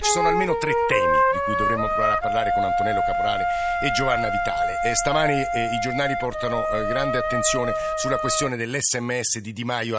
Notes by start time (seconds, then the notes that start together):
0.01 G#4
0.47 A#4
0.90 C5
1.32 C#5
1.76 D#5
2.21 F5
6.30 D#5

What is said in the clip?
Ci sono almeno tre temi di cui dovremmo provare a parlare con Antonello Caporale e Giovanna Vitale. Eh, stamani eh, i giornali portano eh, grande attenzione sulla questione dell'SMS di Di Maio